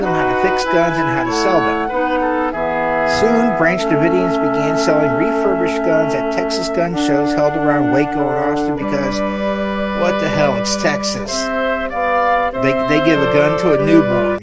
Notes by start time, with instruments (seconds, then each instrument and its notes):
0.00 bassoon D#4, clarinet F#4, oboe B4, flute F#5
0.63 clarinet E4, bassoon E4, flute G#5
1.25 bassoon A3, oboe C#5, flute F#5
1.88 bassoon B3, clarinet D#4, oboe B4
2.21 oboe A4
2.51 bassoon E3, clarinet B3, oboe G#4, flute E5
3.76 bassoon A3, clarinet C#4, oboe A4
6.89 clarinet D4, bassoon D4, flute F#5
8.14 bassoon D3
8.75 bassoon G3, oboe B4, flute D5
9.38 clarinet G4
11.26 bassoon C4, oboe C5, flute E5
11.89 bassoon B3, oboe D5, flute F5
12.51 bassoon C4, oboe C5, flute E5
13.13 bassoon F3, clarinet A4, flute D5
13.74 bassoon G3, clarinet G4, oboe B4
14.06 clarinet F4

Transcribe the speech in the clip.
them how to fix guns and how to sell them. Soon, Branch Davidians began selling refurbished guns at Texas gun shows held around Waco and Austin because what the hell, it's Texas. They they give a gun to a newborn,